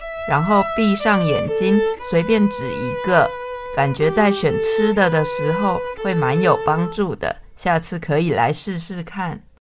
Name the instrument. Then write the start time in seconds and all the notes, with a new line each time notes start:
violin
0.00 E5
1.00 D5
1.47 A4
1.98 B4
3.97 G4
4.46 A4
4.96 B4
5.97 A4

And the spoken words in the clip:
然后闭上眼睛，随便指一个。感觉在选吃的的时候会蛮有帮助的，下次可以来试试看。